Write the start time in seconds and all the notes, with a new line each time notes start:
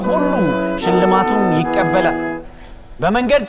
0.00 B2 F#3 D#4 B4
0.42 C#3 E4
0.79 D#3 B3 F#4 A4
1.22 B2 D#4
1.62 E3 E4 G#4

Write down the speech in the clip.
ሁሉ ሽልማቱን ይቀበላል። በመንገድ